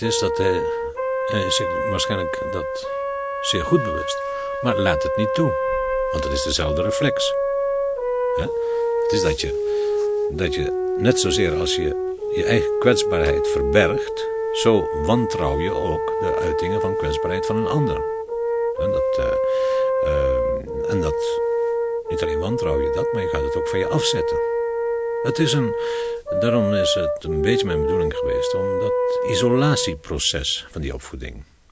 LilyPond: \new Staff \with { instrumentName = "horn" } { \time 4/4 \tempo 4 = 64 ais'4 c''2 cis''4~ | cis''4 c''2 cis''4~ | cis''8 b'8 ais'4 gis'4 fis'4~ | fis'4 gis'2 a'4~ |
a'2.~ a'8 ais'8 | c''2 ais'4. a'8 | ais'1 | d''4 g'8 a'8 b'2 | }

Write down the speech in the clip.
is dat hij, hij is zich waarschijnlijk dat zeer goed bewust. Maar laat het niet toe, want het is dezelfde reflex. Hè? Het is dat je, dat je net zozeer als je je eigen kwetsbaarheid verbergt, zo wantrouw je ook de uitingen van kwetsbaarheid van een ander. En dat, uh, uh, en dat, niet alleen wantrouw je dat, maar je gaat het ook van je afzetten. Het is een, daarom is het een beetje mijn bedoeling geweest om dat isolatieproces van die opvoeding